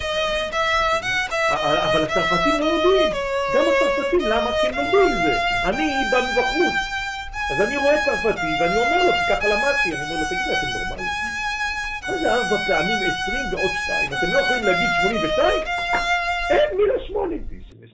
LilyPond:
\new Staff \with { instrumentName = "violin" } { \time 4/4 \tempo 4 = 115 dis''4 e''4 fis''8 e''8 dis''4 | e''4 dis''4 cis''2 | dis''4 f''2 g''4~ | g''2 gis''2 |
f''2 gis''4 fis''4~ | fis''4 gis''2 fis''4~ | fis''2 gis''4 fis''4 | f''4 dis''4 f''2 | }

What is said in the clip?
רוצה ללמוד? אבל הצרפתים לא יודעים. גם הצרפתים, למה? כי הם לומדים את זה. אני בא מבחוץ. אז אני רואה צרפתי ואני אומר לו, כי ככה למדתי, אני אומר לו, תגיד, אתם נורמלים? מה זה ארבע פעמים 20 ועוד 2? אתם לא יכולים להגיד 82? אין מילה 8.